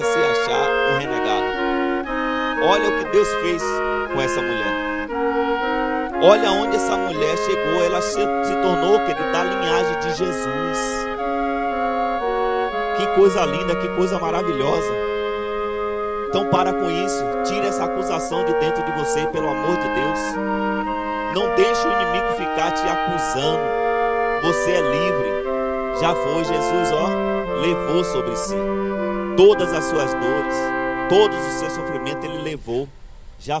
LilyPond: <<
  \new Staff \with { instrumentName = "flute" } { \time 4/4 \tempo 4 = 59 f''4 fis''4 gis''4 dis''4 | gis''4 fis''4 f''4 dis''4 | f''4 g''4 gis''4 f''4 | fis''8 f''8 dis''2. |
f''2 g''4 gis''4 | ais''4 f''4 g''4 f''4 | d''4 e''4 f''8 e''8 d''4~ | d''4 c''2. | }
  \new Staff \with { instrumentName = "oboe" } { \time 4/4 cis''8 c''8 ais'4 dis''8 cis''8 c''8 ais'8 | c''4 ais'4 gis'8 ais'8 c''4 | cis''2 dis''4 cis''4~ | cis''2 c''2 |
cis''2. c''4 | ais'8 c''8 d''4 dis''4 d''4~ | d''4 c''2. | b'4 g'2. | }
  \new Staff \with { instrumentName = "clarinet" } { \time 4/4 ais'8 gis'8 fis'8 f'8 dis'4 gis'8 fis'8 | f'8 dis'8 cis'8 dis'8 f'8 fis'8 gis'4~ | gis'4 ais'4 gis'2 | fis'8 gis'8 ais'4 gis'2~ |
gis'2 ais'4 dis'4~ | dis'4 ais'2 gis'4 | g'2 f'8 g'8 a'4 | g'8 f'8 e'2. | }
  \new Staff \with { instrumentName = "bassoon" } { \time 4/4 ais4 dis'8 cis'8 c'8 ais8 gis4~ | gis4 ais8 c'8 cis'4 gis4 | cis'4 c'8 ais8 c'4 cis'8 c'8 | ais8 gis8 fis4 gis2 |
cis'4 c'4 ais4 gis4 | g8 gis8 ais4 dis'4 ais4 | b4 c'8 b8 a8 g8 f4 | g4 c2. | }
>>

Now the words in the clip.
a se achar um renegado. Olha o que Deus fez com essa mulher. Olha onde essa mulher chegou, ela se, se tornou, querido, da linhagem de Jesus. Que coisa linda, que coisa maravilhosa. Então para com isso, tira essa acusação de dentro de você, pelo amor de Deus. Não deixe o inimigo ficar te acusando. Você é livre. Já foi, Jesus, ó, levou sobre si todas as suas dores, todos os seus sofrimentos ele levou. Já